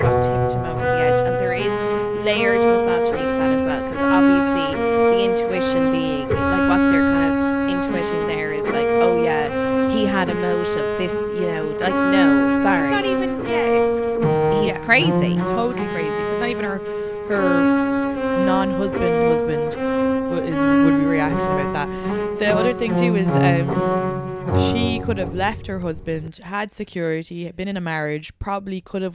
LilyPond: \new Staff \with { instrumentName = "double bass" } { \time 4/4 \tempo 4 = 76 b,4 b4 gis4 ais4 | c'4 cis'4 ais4 c'4 | cis'2 gis4 ais4 | c'4 gis2 cis'4~ |
cis'8 c'8 ais4 dis4 f8 fis8 | gis2 cis'4 c'4 | ais4 c'4 cis'4 fis4 | gis8 fis8 f8 cis8 fis4 fis,4 | }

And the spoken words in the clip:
what tipped him over the edge. And there is layered misogyny to that as well, because obviously the intuition being like what they're kind of intuiting there is like, oh yeah, he had a motive. This, you know, like no, sorry, it's not even yeah it's he's yeah. crazy. totally crazy because not even her her non-husband husband wo- is would be reacting about that the other thing too is um she could have left her husband had security been in a marriage probably could have